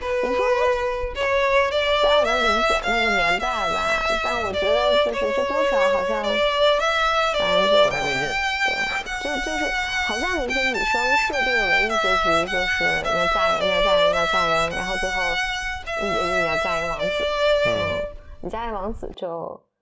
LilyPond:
\new Staff \with { instrumentName = "violin" } { \time 4/4 \tempo 4 = 106 b'2 cis''4 d''4 | e''4 f''4 e''2 | d''4 cis''2 d''4 | e''4 d''4 g''2 |
fis''2~ fis''8 g''8 a''4 | g''4 e''4 fis''4 e''4 | d''4 e''4 fis''2 | e''2 d''2 | }